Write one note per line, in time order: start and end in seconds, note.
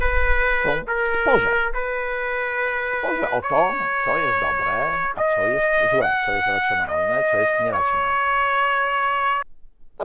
0.00 0.84 B4
0.87 1.73 A#4
1.73 3.42 B4
3.42 5.14 C#5
5.17 6.01 D#5
6.01 6.86 F#5
6.87 7.72 D#5
7.72 9.42 C#5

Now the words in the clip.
są w sporze sporze o to, co jest dobre, a co jest złe, co jest racjonalne, co jest nieracjonalne. Na